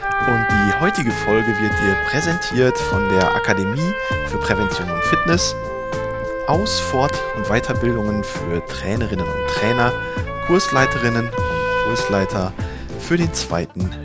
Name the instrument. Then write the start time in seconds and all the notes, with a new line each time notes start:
oboe
0.00 G4
1.04 G#4
2.67 A#4
3.77 C5
4.30 A#4
4.86 D5
5.37 C5
9.15 B4
10.25 C#5
11.32 B4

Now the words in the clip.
und die heutige Folge wird dir präsentiert von der Akademie für Prävention und Fitness aus Fort- und Weiterbildungen für Trainerinnen und Trainer, Kursleiterinnen und Kursleiter für den zweiten